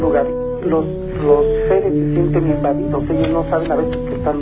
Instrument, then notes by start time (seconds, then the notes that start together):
tuba
0.00 B3
0.62 F#3
1.24 A3
1.86 D3
2.47 D4
3.10 C#4
3.71 B3